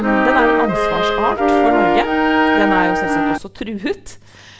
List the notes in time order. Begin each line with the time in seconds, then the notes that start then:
0.00 C4 D#4 G4 D#5
0.37 A#3
0.67 G#3 G#4 C5
1.36 D4 G4 A#4 F5
1.69 F4
2.03 D#4 G5
3.04 D4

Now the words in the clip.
den er en ansvarsart for Norge. Den er jo selvsagt også truet.